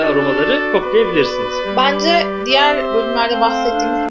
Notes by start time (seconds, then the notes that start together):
0.00 D4 F#4 A4 D5
0.81 B3 B4
1.62 G3 G4
2.47 C4 C5 E5
3.28 A3 C4 F5
3.71 D4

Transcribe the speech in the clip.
aromaları koklayabilirsiniz. Bence diğer bölümlerde bahsettiğimiz bir